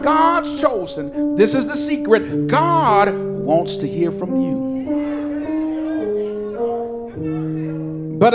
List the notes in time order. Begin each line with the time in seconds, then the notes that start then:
0.00 D4
0.56 C#4
1.13 D4
2.28 D3
2.86 G3
4.27 C4
4.86 D4
5.44 D#4
5.99 G#3
6.56 A#3
7.16 D#3